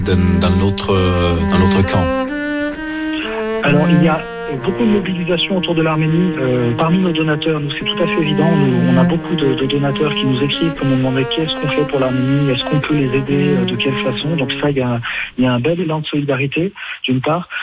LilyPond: \new Staff \with { instrumentName = "cello" } { \time 4/4 \tempo 4 = 131 g2 c'4 g4 | c'4 d'4 dis'4 a4 | f4 ais4 ais,4 dis4~ | dis1~ |
dis4 gis4 g4 f4 | dis4 gis2 cis'8 c'8 | ais4 c'4 cis'4. c'8 | ais8 gis8 fis4 gis4 cis4 | }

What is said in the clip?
dans l'autre dans l'autre camp? Alors, il y a beaucoup de mobilisation autour de l'Arménie. Euh, parmi nos donateurs, nous, c'est tout à fait évident. Nous, on a beaucoup de, donateurs qui nous écrivent pour nous demander qu'est-ce qu'on fait pour l'Arménie, est-ce qu'on peut les aider, euh, de quelle façon. Donc ça, il y, a, un bel élan de solidarité, d'une part.